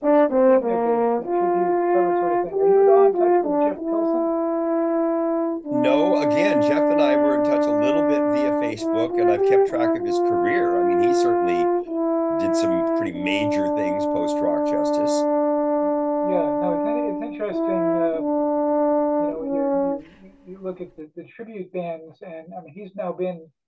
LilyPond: \new Staff \with { instrumentName = "horn" } { \time 4/4 \tempo 4 = 96 d'8 c'8 ais4 f'2 | g'4 f'8 d'8 e'2~ | e'4 d'2.~ | d'2 e'8 f'8 g'8 e'8 |
f'2. e'4~ | e'4 d'2.~ | d'1 | e'4 d'2 cis'4 | }